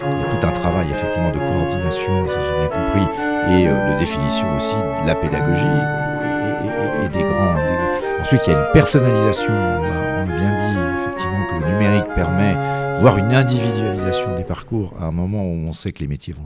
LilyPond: <<
  \new Staff \with { instrumentName = "clarinet" } { \time 4/4 \tempo 4 = 133 cis''2 c''4 cis''4~ | cis''4 d''4 e''4 fis''4 | g''4 e''2~ e''8. fis''16~ | fis''2~ fis''8. g''4 ais''16~ |
ais''8. a''4 g''4 f''4 dis''16~ | dis''8. f''4 g''4 gis''4~ gis''16~ | gis''8. ais''4 gis''8 fis''8 f''4~ f''16~ | f''2 cis''4 dis''4 | }
  \new Staff \with { instrumentName = "flute" } { \time 4/4 gis'1 | ais'4 b'4 a'2 | b'4 a'2.~ | a'2~ a'8. ais'8 c''8 d''16~ |
d''8. c''4 ais'8 dis''4 d''8 c''16~ | c''8. ais'2 gis'4 cis''16~ | cis''4.~ cis''16 c''4 gis'4~ gis'16~ | gis'2 fis'2 | }
  \new Staff \with { instrumentName = "horn" } { \time 4/4 f'2 dis'4 f'4 | fis'2 e'4 d'4~ | d'4 cis'2~ cis'8. d'16~ | d'2.~ d'8. g'16~ |
g'16 f'8 dis'8 f'8 g'8 ais'4 gis'8 g'16~ | g'8. f'4 dis'4 f'8 dis'8 f'16~ | f'8. fis'8 f'8 dis'4~ dis'16 cis'4~ | cis'2. b4 | }
  \new Staff \with { instrumentName = "double bass" } { \time 4/4 cis8 dis8 f8 fis8 gis4 cis4 | fis4 b4 cis'4 d'4 | g4 a2~ a8. d16~ | d4.~ d16 d'4 ais8 a8 g16~ |
g8. c'8 d'8 dis'4 ais4 c'16~ | c'8. d'4 dis'4 f'4 cis'16~ | cis'8. fis4 gis4~ gis16 cis4~ | cis2 ais4 b4 | }
>>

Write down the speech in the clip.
il y a tout un travail effectivement de coordination, si j'ai bien compris, et de définition aussi de la pédagogie et, des grands. Ensuite, il y a une personnalisation, on l'a bien dit, effectivement, que le numérique permet, voire une individualisation des parcours à un moment où on sait que les métiers vont